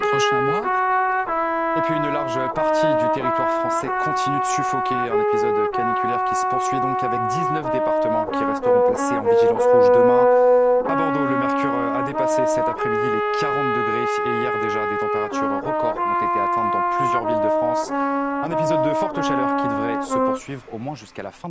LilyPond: \new Staff \with { instrumentName = "trombone" } { \time 4/4 \tempo 4 = 94 gis'4 fis'4 e'2 | dis'4 e'4 fis'2 | gis'4 fis'2. | dis'4 cis'8 b8 cis'8 ais8 b4~ |
b4 cis'2 dis'4 | gis'1 | cis'8 dis'8 f'2 dis'4 | cis'4 dis'4 cis'4. c'8 | }